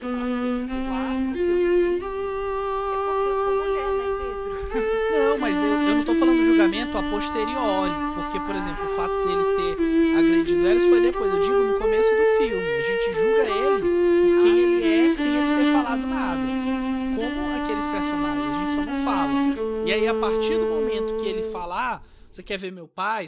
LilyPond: \new Staff \with { instrumentName = "viola" } { \time 4/4 \tempo 4 = 89 b4 c'4 f'4 g'4~ | g'2. a'4 | d'4 e'4 d'2~ | d'4 g'4. e'4 f'8~ |
f'8 g'4 a'4 ais'4 a'8 | g'8 f'4. e'8 d'4 c'8~ | c'4. d'2~ d'8 | cis'4 a2. | }